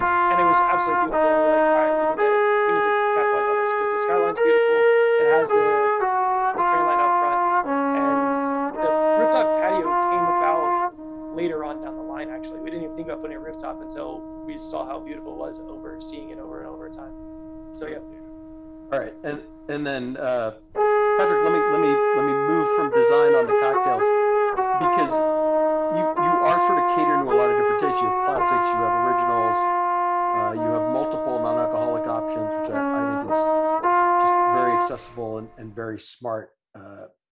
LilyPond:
\new Staff \with { instrumentName = "trombone" } { \time 4/4 \tempo 4 = 55 f'4 dis'4 gis'2 | ais'4 gis'8 fis'8 f'4 cis'4 | dis'4 f'4 dis'2~ | dis'1~ |
dis'2. gis'4~ | gis'4 ais'8 gis'16 fis'16 gis'8 fis'16 f'16 dis'4 | f'4 gis'8 fis'8 f'2 | dis'2 cis'8 dis'8 f'4 | }